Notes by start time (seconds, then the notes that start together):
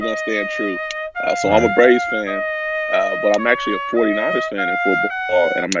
0.00 D#5
1.14 F5
2.26 D#5
3.38 C#5
3.95 D#5
4.57 F5
5.09 F#5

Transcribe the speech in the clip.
going to stand true. Uh, so right. I'm a Braves fan, uh, but I'm actually a 49ers fan in football, and I'm